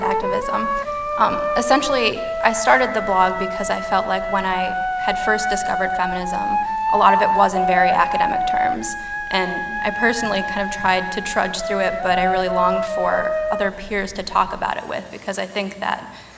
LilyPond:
\new Staff \with { instrumentName = "flute" } { \time 4/4 \tempo 4 = 140 a'8 b'8 cis''4 d''2~ | d''4 e''2.~ | e''2~ e''8 fis''4.~ | fis''2~ fis''8 gis''4 a''8~ |
a''4. fis''4 gis''4 fis''8~ | fis''8 gis''2.~ gis''8~ | gis''2. e''4 | fis''4 e''4 dis''2 | }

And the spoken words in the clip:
activism. Um, essentially, I started the blog because I felt like when I had first discovered feminism, a lot of it was in very academic terms. And I personally kind of tried to trudge through it, but I really longed for other peers to talk about it with because I think that